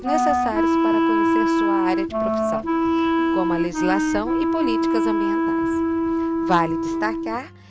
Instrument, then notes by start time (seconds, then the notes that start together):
clarinet
0.00 B3
0.51 E4
2.09 A3
2.63 E4
3.70 D#4
4.22 E4